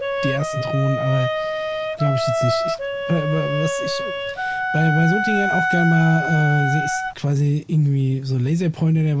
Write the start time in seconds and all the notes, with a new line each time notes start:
0.00 C#5
0.38 D#5
1.98 E5
2.78 C#5
4.36 F#5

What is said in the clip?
die ersten Drohnen, aber glaube ich jetzt nicht. Ich, was ich bei, bei so Dingen auch gerne mal äh, sehe, ist quasi irgendwie so Laserpointer oder